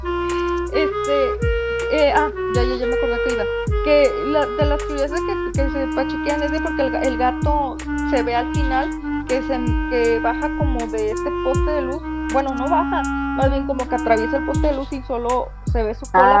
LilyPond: \new Staff \with { instrumentName = "clarinet" } { \time 4/4 \tempo 4 = 130 f'4. g'8 gis'4 ais'4~ | ais'8 gis'8 fis'4 ais'2 | gis'2. f'4 | dis'1~ |
dis'4 d'4 dis'4. d'8 | dis'1 | f'2 dis'4 cis'4~ | cis'2 dis'2 | }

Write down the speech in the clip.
este eh, ah ya ya ya me acordé que iba que la, de las de que, que se pachequean es de porque el, el gato se ve al final que se que baja como de este poste de luz bueno no baja más bien como que atraviesa el poste de luz y solo se ve su cola